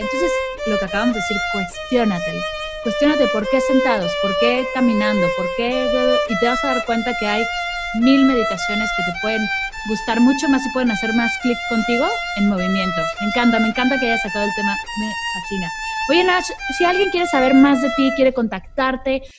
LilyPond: \new Staff \with { instrumentName = "violin" } { \time 4/4 \tempo 4 = 105 c''4 d''8 dis''8 f''4 dis''4~ | dis''4 d''4 c''4 d''4 | c''2 d''4 e''4 | f''2 e''4 f''4 |
g''4 a''2 g''4 | f''2 e''4 f''4 | g''4 a''4 ais''4 a''4~ | a''4 g''4 f''4 e''4 | }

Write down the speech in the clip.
Entonces, lo que acabamos de decir, cuestiónatelo. Cuestiónate por qué sentados, por qué caminando, por qué... Y te vas a dar cuenta que hay mil meditaciones que te pueden gustar mucho más y pueden hacer más clic contigo en movimiento. Me encanta, me encanta que hayas sacado el tema, me fascina. Oye, Nash, si alguien quiere saber más de ti, quiere contactarte